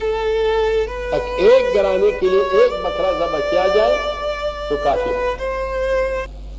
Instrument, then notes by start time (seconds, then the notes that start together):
violin
0.00 A4
0.87 B4
2.24 C#5
2.69 D5
4.93 B4
5.38 C5